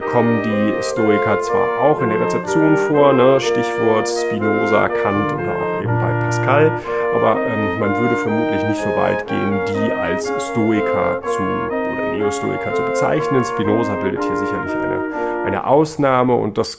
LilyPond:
<<
  \new Staff \with { instrumentName = "trumpet" } { \time 4/4 \tempo 4 = 123 dis''2 f''4 d''4 | c''4 ais'4 c''4 d''4~ | d''8 dis''8 f''4 d''4 c''4 | ais'2 d''4 dis''4 |
f''4 g''4 gis''4 g''8 f''8 | dis''4 f''2 cis''4 | dis''4 f''2 cis''4 | c''4 ais'2. | }
  \new Staff \with { instrumentName = "horn" } { \time 4/4 ais'4 c''2 ais'4 | a'4 g'4 f'2~ | f'2~ f'8 ais'8 a'4 | f'2 ais'4. a'8 |
ais'2 c''4 ais'4~ | ais'8 gis'4 ais'8 c''4 ais'4~ | ais'8 gis'4 ais'8 c''4 ais'4~ | ais'8 gis'4. fis'4 f'4 | }
  \new Staff \with { instrumentName = "trombone" } { \time 4/4 g'2 f'2~ | f'8 dis'8 d'4 c'4 ais4~ | ais4 c'4 ais8 f'4 dis'8 | d'2 f'4 dis'4 |
f'4 dis'2 cis'4 | dis'4 cis'4 c'4 f'4 | dis'4 cis'4 c'4 f'4 | dis'4 f'4 dis'4 d'4 | }
  \new Staff \with { instrumentName = "tuba" } { \time 4/4 dis'8 d'8 c'8 ais8 a4 ais4 | f4 g4 a4 ais4~ | ais4 a4 ais8 d8 f4 | ais,2 ais4 c'4 |
d'4 dis'4 gis4 ais4 | c'4 cis'4 a4 ais4 | c'4 cis'4 a4 ais4 | c'4 d'4 dis'4 ais4 | }
>>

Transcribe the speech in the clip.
kommen die Stoiker zwar auch in der Rezeption vor, ne? Stichwort Spinoza, Kant oder auch eben bei Pascal, aber ähm, man würde vermutlich nicht so weit gehen, die als Stoiker zu oder Neostoiker zu bezeichnen. Spinoza bildet hier sicherlich eine, eine Ausnahme und das